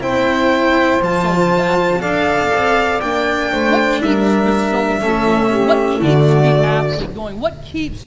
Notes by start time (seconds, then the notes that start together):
0.00 C4 E4 C5 G5
1.01 F3 F4 A5
2.00 D4 A4 D5 F5
2.53 C4
3.01 A#3 D4 G5
3.50 A3 C5
4.01 G3 A#4 E5
4.99 A3 C#4 A4
5.48 G4
6.00 D3 A3 F#4 D5